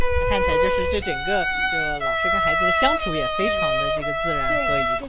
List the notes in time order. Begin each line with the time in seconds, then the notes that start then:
0.00 B4
1.01 F#5
2.00 E5
2.98 D#5
4.01 E5